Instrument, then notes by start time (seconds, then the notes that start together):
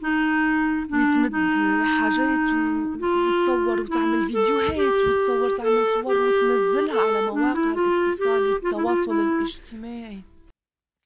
clarinet
0.00 D#4
0.88 D4
1.29 D#4
2.99 F4
3.87 E4
4.31 A4
4.75 G4
5.60 A4
6.06 G4
6.90 A4
7.32 D4
7.53 E4
7.74 F4
8.17 G4
8.62 F4
8.75 E4
8.85 F4
9.06 E4